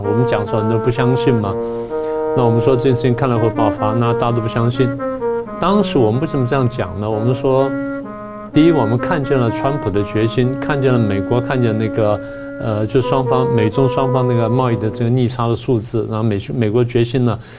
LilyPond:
\new Staff \with { instrumentName = "bassoon" } { \time 4/4 \tempo 4 = 127 ais4 a4 ais4 ais,4 | dis2. dis'8 d'8 | c'8 ais8 gis4 cis'8 c'8 ais8 gis8 | fis4 gis2 cis4 |
cis'4 gis4 cis'4 c'8 cis'8 | dis'4 gis4 cis'2~ | cis'2.~ cis'8 b8 | ais4 b2 b,4 | }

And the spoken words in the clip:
我们讲说很多人不相信吗？那我们说这件事情看来会爆发，那大家都不相信。当时我们为什么这样讲呢？我们说，第一，我们看见了川普的决心，看见了美国，看见那个呃，就双方美中双方那个贸易的这个逆差的数字，然后美美国决心呢